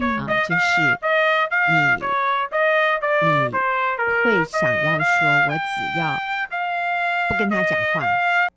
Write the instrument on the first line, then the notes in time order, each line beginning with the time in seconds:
trumpet
0.00 C#5
0.27 D#5
0.49 F5
1.02 D#5
1.50 F5
2.00 C#5
2.51 D#5
3.01 D5
3.52 C5
3.97 A#4
4.52 D#5
4.99 F5
5.49 G5
6.50 F5
7.50 D#5
8.00 F5